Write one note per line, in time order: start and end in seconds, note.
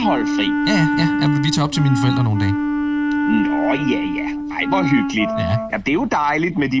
0.00 1.70 D4
1.70 2.27 C#4
2.31 4.57 D4
4.57 5.14 C#4
5.14 5.71 A3